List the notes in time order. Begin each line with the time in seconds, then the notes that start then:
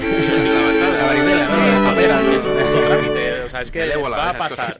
0.00 C#4 E4 A4 G5
0.96 D4 F#5
1.44 G3 B4 E5
1.93 A3 C#4 A4
2.21 G4
2.39 D3 A3 F#4 D5